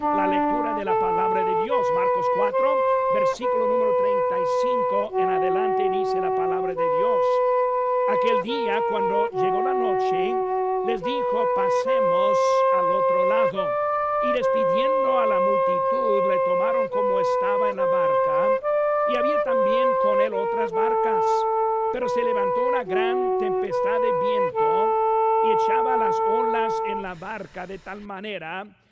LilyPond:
\new Staff \with { instrumentName = "saxophone" } { \time 4/4 \tempo 4 = 71 d'4 a'4 b'4 c''4 | b'2 fis'2 | b'2 ais'4 fis'4~ | fis'4 b'4 c''2 |
d''4 c''2. | b'4 c''4 d''4 c''4 | ais'8 a'4. b'4 fis'4 | b'4 a'2. | }